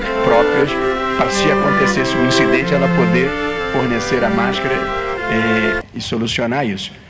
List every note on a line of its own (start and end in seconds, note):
0.00 0.35 A3
0.00 0.34 C4
0.00 0.66 A4
0.00 0.65 F5
0.35 0.67 B3
0.35 0.66 D4
0.66 1.30 C4
0.66 0.83 E4
0.66 0.98 G4
0.66 1.32 E5
0.85 0.96 F4
0.96 1.60 G4
0.96 1.64 C5
1.30 1.95 G3
1.30 1.95 D5
1.64 1.95 F4
1.64 1.96 B4
1.95 2.60 C3
1.95 2.59 E4
1.95 2.60 G4
1.95 2.59 C5
2.59 3.24 F3
2.59 3.88 A4
2.59 3.24 C5
2.59 4.53 F5
3.24 3.56 D4
3.24 4.85 D5
3.57 3.89 C4
3.90 4.20 B3
3.90 5.16 G4
4.20 4.52 G3
4.53 4.86 C4
4.53 5.17 E5
4.86 5.19 A#3
4.86 5.81 C5
5.16 5.81 A3
5.16 5.81 F4
5.16 5.81 F5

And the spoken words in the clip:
próprias para, se acontecesse um incidente, ela poder fornecer a máscara é, e solucionar isso.